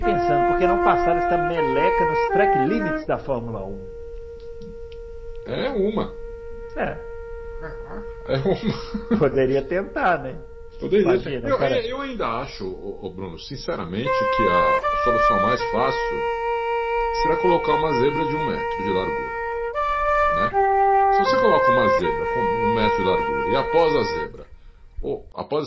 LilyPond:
\new Staff \with { instrumentName = "flute" } { \time 4/4 \tempo 4 = 79 f'2 ais'4 g'8 dis'8 | ais'1~ | ais'1~ | ais'1~ |
ais'2~ ais'8 c''4 d''8~ | d''8 ais'2.~ ais'8~ | ais'2 d''4 g'4 | c''4 ais'2. | }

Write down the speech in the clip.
pensando, por que não passar esta meleca nos track limits da Fórmula 1? É uma. É. É uma. Poderia tentar, né? Poderia. Imagina, eu, eu, ainda acho, Bruno, sinceramente, que a solução mais fácil será colocar uma zebra de um metro de largura. Né? Se você coloca uma zebra com um metro de largura e após a zebra ou após